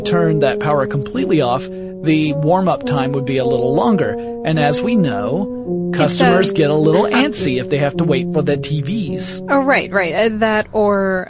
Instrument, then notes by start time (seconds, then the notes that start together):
tuba
0.00 G#3
1.14 F#3
2.25 C#4
2.83 B3
3.40 A#3
4.54 B3
5.65 F3
6.22 G3
6.78 G#3
7.38 F#3
7.93 F3
8.50 C#3
9.06 F#3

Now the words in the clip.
turn that power completely off, the warm up time would be a little longer. And as we know, customers get a little antsy if they have to wait for the TVs. Oh, right, right. Uh, that or,